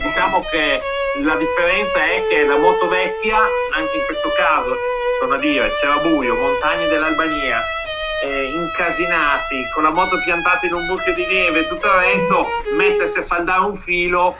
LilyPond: \new Staff \with { instrumentName = "violin" } { \time 4/4 \tempo 4 = 145 e''4 dis''4 cis''4 b'4 | cis''4 a'2. | b'4 cis''4 d''4 b'4~ | b'4 d''2 b'4 |
d''4 e''2 dis''4 | e''1 | fis''4 gis''4 fis''8 e''8 dis''4~ | dis''8 cis''8 b'4 ais'8 gis'4. | }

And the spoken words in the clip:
diciamo che la differenza è che la moto vecchia, anche in questo caso, torno a dire, c'era buio, montagne dell'Albania, eh, incasinati, con la moto piantata in un mucchio di neve e tutto il resto, mettersi a saldare un filo